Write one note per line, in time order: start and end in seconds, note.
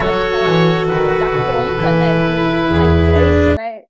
0.00 0.45 F#3
0.00 1.76 F#4
0.00 2.68 A4
0.00 0.86 C#5
0.46 0.90 E3
0.88 1.35 D#3
0.88 3.57 B4
1.35 1.79 B2
1.79 2.68 E3
1.79 3.14 E4
2.68 3.57 E2
2.68 3.57 G#4
3.14 3.57 D4